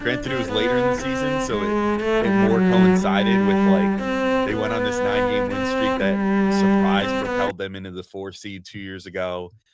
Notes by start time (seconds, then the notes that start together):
0.00 D4
0.26 C4
0.48 B3
1.00 C4
1.50 G#3
2.00 A3
2.25 G3
2.50 F#3
3.00 G3
3.99 C4
4.51 B3
5.51 C4
6.00 G3
7.00 C4
7.25 B3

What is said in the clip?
Granted, it was later in the season, so it it more coincided with like they went on this nine game win streak that surprise propelled them into the four seed two years ago.